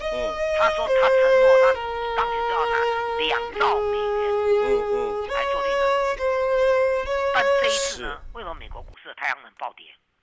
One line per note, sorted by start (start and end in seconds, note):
0.00 0.87 D#5
0.87 1.74 C5
1.74 3.51 A#4
3.53 5.28 G#4
5.28 6.16 C#5
6.18 7.05 C5
7.05 7.93 C#5